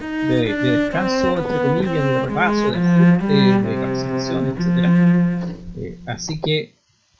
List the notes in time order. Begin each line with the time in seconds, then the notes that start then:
0.00 D#4
0.46 D4
0.91 C4
1.37 B3
1.85 C4
2.28 G#3
2.74 F3
3.19 G3
3.63 C3
4.58 F3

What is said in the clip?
de, descanso, entre comillas, de repaso, de ajuste, de capacitación, etc. Eh, así que